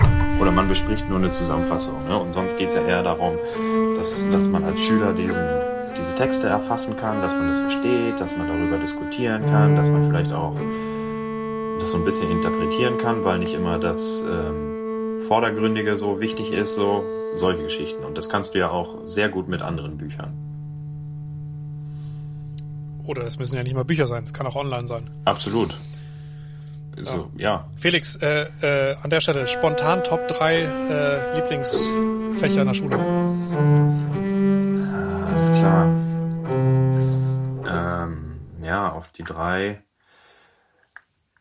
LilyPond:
\new Staff \with { instrumentName = "double bass" } { \time 4/4 \tempo 4 = 51 d'4 c'4 ais4 a8 g8 | a8 b8 c'4 cis'4 d'4 | d4 a2.~ | a1~ |
a8 d2.~ d8~ | d1~ | d4 b4 c'8 b8 a8 g8 | f8 d8 g4 e4 c4 | }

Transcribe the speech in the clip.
Oder man bespricht nur eine Zusammenfassung. Ne? Und sonst geht's ja eher darum, dass, dass man als Schüler diesen, diese Texte erfassen kann, dass man das versteht, dass man darüber diskutieren kann, dass man vielleicht auch das so ein bisschen interpretieren kann, weil nicht immer das ähm, Vordergründige so wichtig ist, so solche Geschichten. Und das kannst du ja auch sehr gut mit anderen Büchern. Oder es müssen ja nicht mal Bücher sein, es kann auch online sein. Absolut. So, ja. ja. Felix, äh, äh, an der Stelle spontan Top 3 äh, Lieblingsfächer in der Schule. Ah, alles klar. Ähm, ja, auf die drei.